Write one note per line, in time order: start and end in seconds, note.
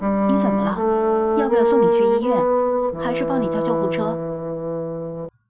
0.00 0.73 G3
0.75 1.48 A3
1.48 2.20 A#3
2.20 2.91 B3
2.91 5.29 E3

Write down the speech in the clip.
你怎么了？”要不要送你去医院，还是帮你叫救护车？